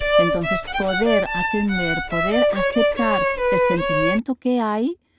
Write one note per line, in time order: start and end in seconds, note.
0.00 0.41 D5
0.43 0.64 E5
0.67 0.73 F#5
0.73 0.84 G5
0.88 1.05 F#5
1.05 1.25 D5
1.25 1.67 A5
1.68 2.10 F#5
2.10 2.31 E5
2.31 2.52 D5
2.55 2.73 C#5
2.73 2.94 D5
2.96 3.37 C#5
3.37 3.77 B4
3.77 4.19 C#5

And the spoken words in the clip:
Entonces, poder atender, poder aceptar el sentimiento que hay,